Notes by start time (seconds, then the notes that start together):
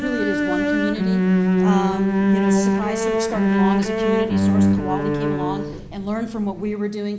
0.00 D4
0.97 F#3
1.91 G3
2.82 A3
3.35 G3
3.84 A3
4.29 G2
4.77 D3